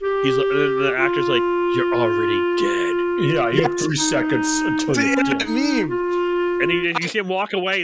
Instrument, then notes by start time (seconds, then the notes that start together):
clarinet
0.00 G4
0.97 F4
3.95 D#4
4.92 C#4
5.42 D#4
5.87 F4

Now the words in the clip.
He's and then the actor's like, "You're already dead." Yeah, you have three seconds until it's you're dead. meme. and you, you see him walk away.